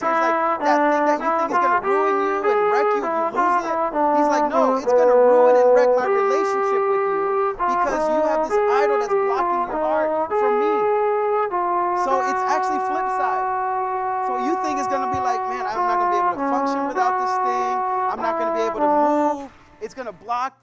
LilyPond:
\new Staff \with { instrumentName = "trombone" } { \time 4/4 \tempo 4 = 99 e'4 d'4 e'8 f'8 g'4 | gis'4 e'8 f'8 e'8 d'4 c'8 | b2 g'2~ | g'8 f'8 dis'4 gis'4 g'8 f'8 |
dis'4 gis'2 f'4 | fis'1~ | fis'2 f'4 cis'4 | fis'2 e'4 d'4 | }